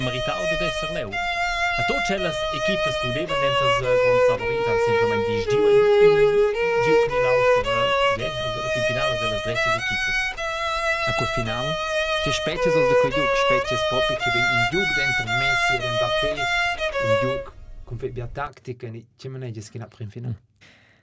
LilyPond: \new Staff \with { instrumentName = "violin" } { \time 4/4 \tempo 4 = 110 dis''2 f''2 | dis''2 cis''4 b'4 | ais'2 gis'2 | ais'4 b'4 cis''4 dis''4~ |
dis''4. e''8 fis''4 e''4~ | e''4 dis''2 b'4 | cis''4 dis''4 f''4 fis''4 | f''4 dis''4 f''8. dis''16 cis''4 | }